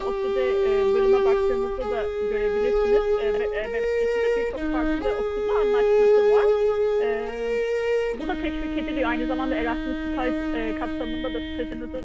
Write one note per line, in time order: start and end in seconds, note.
0.00 1.80 G4
1.81 3.62 G#4
3.64 4.55 A#4
4.55 5.00 D#4
5.00 7.27 G#4
7.27 8.18 A#4
8.18 12.03 D#4